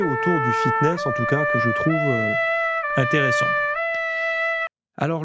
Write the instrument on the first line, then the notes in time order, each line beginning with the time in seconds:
trumpet
0.00 A4
0.96 D5
1.89 E5
2.82 D5
3.75 E5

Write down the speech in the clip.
autour du fitness, en tout cas, que je trouve euh, intéressant. Alors